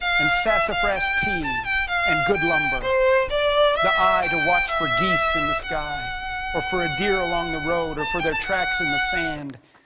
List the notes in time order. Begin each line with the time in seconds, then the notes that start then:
0.00 F5
0.46 E5
0.71 F5
0.94 G5
1.43 A5
1.64 G5
1.87 F5
2.33 G5
2.82 C5
3.29 D5
3.75 E5
4.22 G5
4.67 E5
5.62 F#5
7.98 A5
8.19 G5
8.31 A5
8.43 F#5